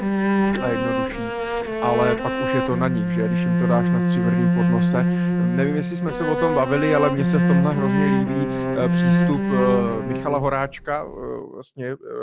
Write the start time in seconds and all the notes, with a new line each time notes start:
0.00 G3
0.57 C4
1.11 A#3
1.65 A3
2.18 C4
2.70 F3
6.09 B3
6.62 C4
7.17 F3
7.74 G3
8.25 C3
8.79 F3
9.33 G3
9.87 C3